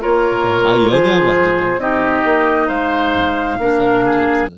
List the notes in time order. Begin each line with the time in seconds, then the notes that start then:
0.00 A#3 F4 A#4 C#5
0.90 F3 G#4 C5
1.78 C4 D#4 G4 D#5
2.24 A#3
2.67 G#3 C5 F5
3.58 A#3 D4 A#4
4.04 G#4